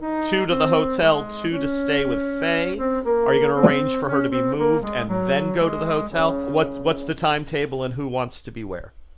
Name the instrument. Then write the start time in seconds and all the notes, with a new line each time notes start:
bassoon
0.00 D#4
0.48 C4
1.00 G#3
1.50 C#4
2.77 C4
3.04 A#3
3.54 C4
4.06 C#4
4.30 C4
4.58 A#3
4.81 G#3
5.08 F#3
5.59 G#3
6.10 C#3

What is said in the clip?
two to the hotel, two to stay with Faye? Are you going to arrange for her to be moved and then go to the hotel? What What's the timetable and who wants to be where?